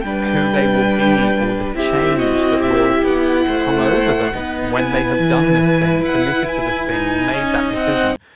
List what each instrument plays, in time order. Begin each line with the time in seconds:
0.00 cello G3, viola D4, violin B4 G5
1.74 cello C4, viola E4, violin G4 E5
2.18 violin F#4 D#5
2.59 violin G4 E5
3.02 cello B3, violin F#5
3.46 cello A3, violin C5
4.34 cello B3, viola D#4, violin B4
4.73 viola E4, violin G#5
5.18 cello E3
6.01 cello E4, violin F#5
6.47 violin G#5
6.91 cello D#4
7.31 cello C#4, viola D#4, violin D#5
7.73 cello C4, violin F#5